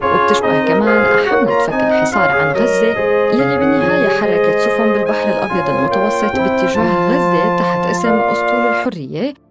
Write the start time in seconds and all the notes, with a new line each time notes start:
0.00 C#4 F4 G#4 C#5
0.41 C4 D#4 D#5
0.63 A#4
0.80 A#3 C5 F5
0.86 G#4
1.07 G#3
1.24 A#3 F#4 C#5 F#5
1.46 F4 A#5
1.68 C4 D#4 D#5 G#5
1.90 F#5
2.12 C#4 F4 C#5 F5
2.32 G#4
2.53 F#3 A#4 D#5
2.95 G#3 G#4 C5
3.38 C#3 C#5 F5
3.58 D#3 F#5
3.80 F3 G#5
4.02 G3
4.21 G#3 C5 D#5
5.05 D#4 G#5
5.49 C#4 F4 C#5
5.69 C4
5.89 A#3 G5
6.32 C4 E4 C5
6.74 F3 F4 A5
8.02 A#3 D5 F5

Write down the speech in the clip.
وبتشبه كمان حملة فك الحصار عن غزة يلي بالنهاية حركت سفن بالبحر الأبيض المتوسط باتجاه غزة تحت اسم أسطول الحرية